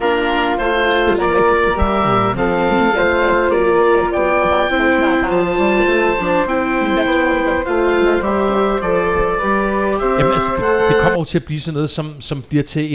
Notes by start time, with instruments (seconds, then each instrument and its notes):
0.00 bassoon A#3, viola D4, flute F4, oboe A#4
0.57 bassoon A3, viola F4, oboe C5
1.17 bassoon A#3, flute A#4, oboe D5
1.74 bassoon G3, viola G4, oboe E5
2.34 bassoon F3, viola C4, flute A4, oboe F5
2.93 bassoon A3, viola F4, flute C5
3.49 bassoon A#3, oboe D5
3.56 flute A#4
4.11 bassoon B3, flute D5, oboe G5
4.69 bassoon C4, viola E4, flute C5
5.27 bassoon F3, viola F4, oboe A5
5.58 bassoon G3
5.85 bassoon A3
6.19 bassoon F3, viola D4
6.45 bassoon C4, viola E4, oboe G5
7.05 bassoon B3
7.65 bassoon A3, viola F4, oboe F5
8.20 bassoon G3, viola G4, oboe E5
8.81 bassoon F3, viola A4, oboe D5
9.37 bassoon G3, viola G4, flute B4
9.98 bassoon C4, flute C5, oboe E5
10.57 bassoon A3, viola A4, oboe F#5